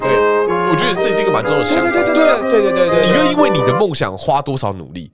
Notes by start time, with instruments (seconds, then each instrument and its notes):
0.00 tuba G#3, trombone D#4, horn G#4, trumpet C5
0.46 tuba F3, trombone F4, trumpet C#5
0.94 tuba G3, trombone D#4, horn A#4, trumpet D#5
1.41 tuba D4, trombone G#4, horn B4, trumpet F5
1.67 tuba C4, horn C5
1.89 tuba B3, trombone G4, horn D5
2.39 tuba C4, horn C5, trumpet D#5
2.65 trumpet D5
2.87 tuba F3, trombone G#4, trumpet D#5
3.10 trombone F4
3.34 tuba G3, trombone D4, horn B4, trumpet D5
3.60 trombone D#4
3.70 trombone F4